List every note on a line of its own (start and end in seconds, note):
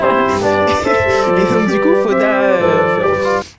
0.00 0.40 C4
0.00 0.41 E4
0.00 0.80 G4
0.00 0.42 C5
0.41 0.82 B3
0.41 0.83 D4
0.41 0.85 D5
0.83 1.04 A3
0.83 1.66 A4
0.83 1.66 C5
0.83 1.22 E5
1.05 1.25 G3
1.22 1.67 F3
1.22 2.06 D5
1.66 2.08 G3
1.66 2.60 G4
1.66 2.08 B4
2.08 2.60 C4
2.08 3.02 C5
2.08 2.41 E5
2.41 3.42 D5
2.60 3.02 F3
2.60 3.01 A4
3.01 3.42 G3
3.01 3.22 G4
3.01 3.42 B4
3.24 3.42 F4